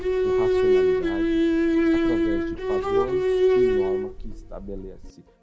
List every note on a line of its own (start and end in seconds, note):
0.00 1.02 F#4
1.02 2.55 E4
2.58 2.82 F#4
2.82 3.07 G4
3.07 4.09 F#4